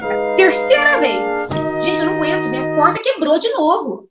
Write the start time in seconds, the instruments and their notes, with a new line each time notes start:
0.00 tuba G#3, trombone D#4, horn B4, trumpet F5
0.73 tuba A#3, trombone D4, horn A#4
1.13 horn G#4
1.49 tuba D#3, trombone D#4, horn F#4, trumpet D#5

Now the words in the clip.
A terceira vez. Gente, eu não aguento, minha porta quebrou de novo.